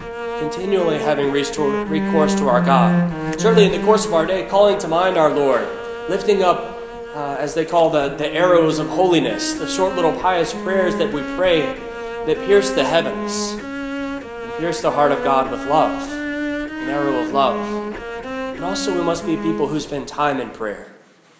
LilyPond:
\new Staff \with { instrumentName = "cello" } { \time 4/4 \tempo 4 = 97 ais4 a4 ais8 gis8 g4 | f4 dis8 f8 g8 gis8 ais4~ | ais1~ | ais4 dis2 dis'8 cis'8 |
c'8 ais8 gis4 cis'8 c'8 ais4 | c'4 gis4 cis'4 ais4 | b4 cis'4 d'4 dis'4 | gis4 ais8 c'8 cis'4 gis4 | }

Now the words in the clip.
continually having recourse to our God. Certainly, in the course of our day, calling to mind our Lord, lifting up, uh, as they call the, the arrows of holiness, the short little pious prayers that we pray that pierce the heavens and pierce the heart of God with love, an arrow of love. But also, we must be people who spend time in prayer